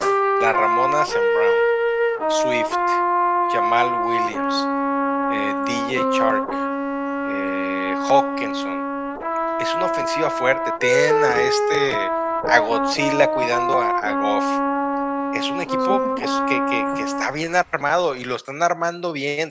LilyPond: \new Staff \with { instrumentName = "trombone" } { \time 4/4 \tempo 4 = 111 g'4 f'4 ais'2 | dis'4 f'2. | cis'2. c'4 | cis'1~ |
cis'4 e'2. | b'8 a'8 gis'4 e'4 dis'8 cis'8 | dis'4 f'4 cis'2~ | cis'4 c'4 cis'2 | }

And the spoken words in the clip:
La Ramona Sam Brown, Swift, Jamal Williams, eh, DJ Chark, eh, Hawkinson. Es una ofensiva fuerte. Tienen a este, a Godzilla cuidando a, a Goff. Es un equipo que, que, que, está bien armado y lo están armando bien.